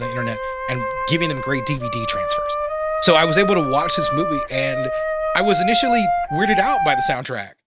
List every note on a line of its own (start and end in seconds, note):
0.00 1.79 C5
1.79 2.68 D5
2.68 3.57 D#5
3.57 4.46 D5
4.50 5.36 D#5
5.36 6.26 F5
6.27 7.15 G5